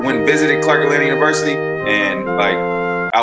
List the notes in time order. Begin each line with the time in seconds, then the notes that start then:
0.00 D#3 A#3 G4 D#5
1.78 G3 C4
2.22 F3 A4 F5